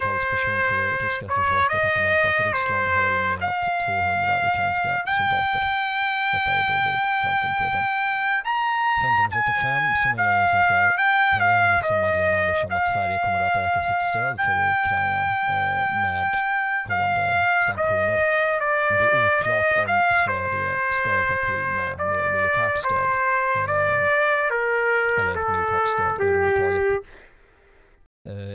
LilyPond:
\new Staff \with { instrumentName = "trumpet" } { \time 4/4 \tempo 4 = 71 c''4. cis''8 dis''4 c''4 | f''2 g''2~ | g''2 ais''4 gis''4 | f''4 g''8 f''8 dis''4 f''4~ |
f''4 g''2. | f''4 dis''4 d''4 dis''8 f''8 | c''2 d''4 c''4 | d''4 ais'4 a'4 g'4 | }